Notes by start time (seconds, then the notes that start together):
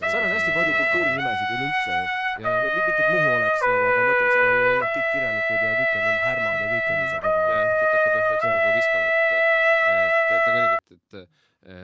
0.02 E5
1.18 F#5
2.43 D#5
3.61 B4
4.81 E5
7.22 D#5
8.40 E5